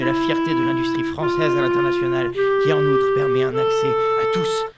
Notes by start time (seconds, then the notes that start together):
0.00 E4
1.19 F4
2.34 G4
3.51 A4